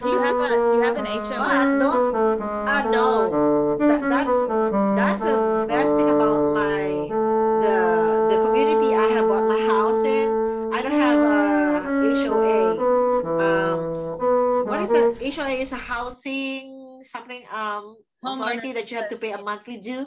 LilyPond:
\new Staff \with { instrumentName = "bassoon" } { \time 4/4 \tempo 4 = 127 b4 ais4 gis4 cis'4 | b8 a8 gis4 a4 d4 | d'8 cis'8 b8 a8 g4 a4 | d2. a4~ |
a1~ | a2. d'4~ | d'4 cis'4 a4 b4 | e2 b4 gis8 ais8 | }